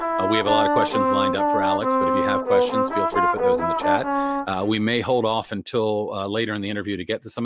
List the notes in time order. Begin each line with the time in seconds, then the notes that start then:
0.00 E4
0.45 D4
0.92 C4
1.36 D4
1.80 C4
2.45 B3
2.70 C4
2.90 E4
3.14 F4
3.39 B3
3.58 E4
3.81 D4
4.02 C#4